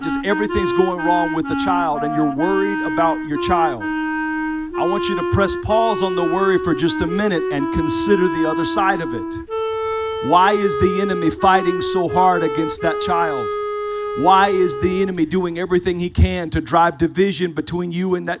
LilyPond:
\new Staff \with { instrumentName = "clarinet" } { \time 4/4 \tempo 4 = 127 cis'8 dis'8 f'4 dis'4 cis'4 | ais4 dis'2 f'4 | dis'2 f'2 | fis'2~ fis'8 dis'8 gis'8 fis'8 |
e'1 | a'2 gis'2 | fis'4. gis'8 a'4 gis'4~ | gis'1 | }